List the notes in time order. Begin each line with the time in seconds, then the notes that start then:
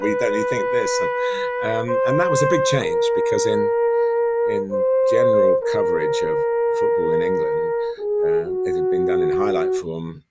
0.00 B4
1.86 C5
2.81 A#4
4.70 C5
5.62 A#4
7.98 G#4
8.44 F#4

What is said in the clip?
We don't you think this? And um, and that was a big change because in in general coverage of football in England, uh, it had been done in highlight form.